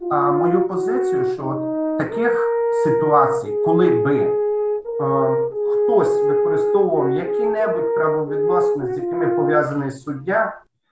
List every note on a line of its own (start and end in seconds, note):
0.00 0.69 F4
0.69 1.38 F#4
1.39 2.07 D#4
2.07 3.44 A#4
3.44 4.82 G#4
4.84 5.51 A#4
5.51 6.89 G#4
6.89 7.23 F#4
7.23 7.58 G#4
7.60 8.27 A#4
8.27 8.78 G#4
8.80 8.97 F#4
8.98 9.67 F4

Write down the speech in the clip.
мою позицію, що от таких ситуацій, коли би е, хтось використовував які-небудь правовідносини, з якими пов'язаний суддя,